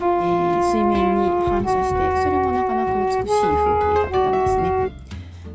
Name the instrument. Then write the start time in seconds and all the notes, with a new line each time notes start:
saxophone
0.00 F4
1.62 F#4
3.24 G#4
4.07 F#4